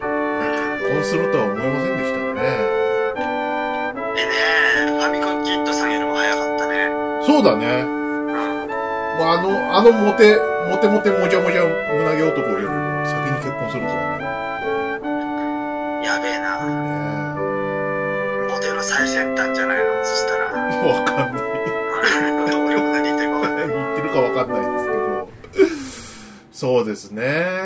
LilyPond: <<
  \new Staff \with { instrumentName = "trumpet" } { \time 4/4 \tempo 4 = 76 d''2 e''4 fis''4 | g''4 e''4 fis''2~ | fis''2~ fis''8 g''8 a''4 | g''4 fis''4 e''2 |
d''4 e''4 g''4 fis''4~ | fis''2 d''2 | e''4 fis''4 g''4 e''4 | fis''2 e''4 d''4 | }
  \new Staff \with { instrumentName = "horn" } { \time 4/4 a'4 b'4 c''2 | b'4 a'2.~ | a'1 | b'8 cis''8 d''2 cis''4 |
a'1~ | a'2 b'2 | c''2 b'4 a'4~ | a'2~ a'8 g'8 fis'4 | }
  \new Staff \with { instrumentName = "trombone" } { \time 4/4 fis'4 g'2 a'4 | d'4 e'4 d'2~ | d'2. e'4 | d'8 e'8 fis'8 d'8 b'4 a'8 g'8 |
fis'4 e'8 d'8 e'8 cis'8 d'4~ | d'2. g'4~ | g'4 a'4 d'4 e'4 | d'2 cis'4 d'8 fis'8 | }
  \new Staff \with { instrumentName = "tuba" } { \time 4/4 d'4 g4 c'4 b16 a8. | b4 cis'4 d'2~ | d'2. cis'4 | b4 a4 g4 a4 |
d4 cis'8 b8 cis'8 a8 d'4~ | d'4 d4 g2 | c'4 a4 b4 cis'4 | d'2 a4 b8 a8 | }
>>